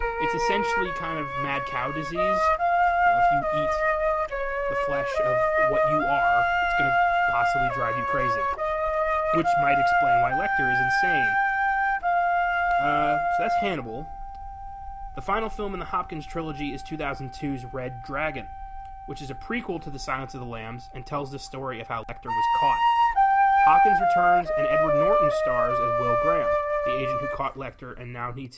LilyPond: \new Staff \with { instrumentName = "flute" } { \time 4/4 \tempo 4 = 70 ais'4 cis''4. dis''8 f''4 | dis''4 cis''4 dis''4 f''4~ | f''4 cis''4 dis''4 f''4 | g''2 f''2 |
g''1~ | g''1~ | g''2 ais''4 g''4 | f''8 dis''8 d''8 dis''8 d''2 | }